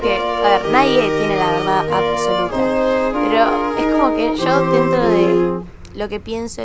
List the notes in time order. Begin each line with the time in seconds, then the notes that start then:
0.00 A#3 F4 A#4 D5
0.63 D#3 G4 D#5
1.87 A#3 F4 D5
2.47 D#4 G#4 C5
2.53 C4
3.12 D4 F4 A#4
3.74 D#4
4.37 E3 C4 G4 C5
4.99 F3 F4 G#4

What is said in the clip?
que, a ver, nadie tiene la verdad absoluta. Pero es como que yo dentro de lo que pienso